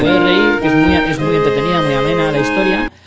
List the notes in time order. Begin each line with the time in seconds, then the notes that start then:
0.00 D4 F4 A#4 F5
0.60 D#4 G5
1.17 G#3 G#4 C5 D#5
2.33 D#4 G#5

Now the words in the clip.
puedes reír, que es muy, es muy entretenida, muy amena la historia,